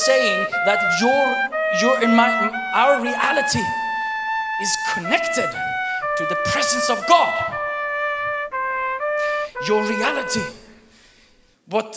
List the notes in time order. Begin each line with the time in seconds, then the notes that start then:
0.00 D#5
0.51 F5
1.00 G5
1.51 D#5
2.00 E5
2.52 F#5
3.03 G#5
3.54 A5
5.03 E5
5.53 F#5
6.01 D5
7.00 E5
7.51 D5
8.51 C5
8.99 D5
9.55 B4